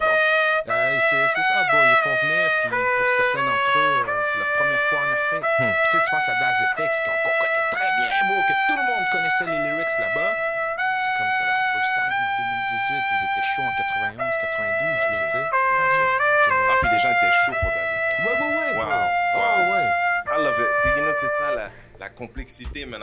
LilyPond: \new Staff \with { instrumentName = "trumpet" } { \time 4/4 \tempo 4 = 89 dis''4 e''4 fis''8 e''8 dis''4 | b'4 cis''4 d''2 | e''4 fis''4 e''4. fis''8 | g''4 fis''4 e''2 |
fis''2 g''2~ | g''4 e''2 c''4 | d''8 c''8 f''4 e''2 | f''2 d''2 | }